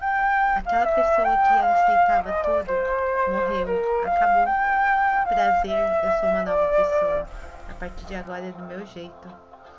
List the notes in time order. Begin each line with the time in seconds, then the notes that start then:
0.00 G5
0.65 F5
0.84 E5
1.24 G5
1.62 F5
2.25 D#5
2.43 D5
2.67 C5
3.66 A#4
4.05 F5
4.45 G5
5.25 F5
5.67 E5
6.46 D5